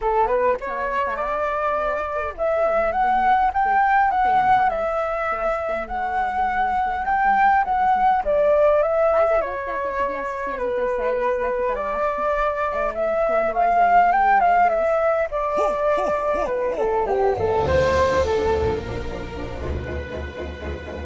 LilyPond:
\new Staff \with { instrumentName = "flute" } { \time 4/4 \tempo 4 = 102 a'8 b'8 cis''4 d''2 | e''4 fis''4 g''4 fis''4 | e''2 fis''2 | g''4 fis''4 d''4 e''4 |
cis''2 b'2 | d''2 e''4 f''4 | g''8 f''8 e''4 d''2 | b'8 a'8 g'8 a'8 c''4 a'4 | }